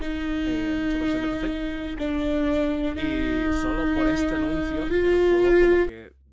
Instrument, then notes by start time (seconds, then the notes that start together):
viola
0.00 D#4
1.98 D4
2.96 D#4
4.90 F4